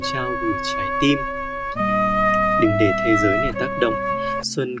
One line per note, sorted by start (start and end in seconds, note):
0.00 1.75 C#5
1.75 2.64 D#5
2.64 3.52 E5
3.54 4.42 C#5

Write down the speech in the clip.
trao gửi trái tim đừng để thế giới này tác động. Xuân